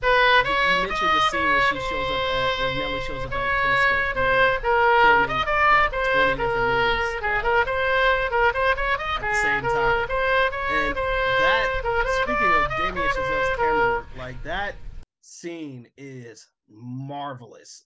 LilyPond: \new Staff \with { instrumentName = "oboe" } { \time 4/4 \tempo 4 = 137 b'4 cis''4 dis''4 cis''4 | c''2.~ c''8 cis''8~ | cis''4. c''4 ais'4. | dis''8 d''4 c''4 ais'4.~ |
ais'8 gis'8 ais'8 c''4. ais'8 c''8 | cis''8 dis''8 gis'4 ais'4 c''4 | cis''4 c''2 ais'8 c''8 | d''4 dis''8 cis''8 c''4 ais'4 | }